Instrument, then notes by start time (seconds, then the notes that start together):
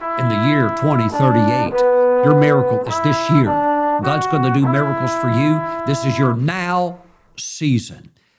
trombone
0.00 E4
1.12 D4
1.70 B3
2.88 E4
3.45 D4
4.03 F#4
4.65 E4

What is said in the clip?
in the year 2038. Your miracle is this year. God's going to do miracles for you. This is your now season.